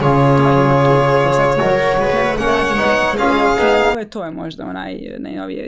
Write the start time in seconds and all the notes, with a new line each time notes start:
0.00 C#3 F4 G#4 C#5
1.57 F#3 F#4 A#4
1.99 G#3 B4
2.37 A#3 C#4 C#5 F#5
2.76 B3 D#4
3.17 C#4 F4 G#4 F5
3.56 B3 D#4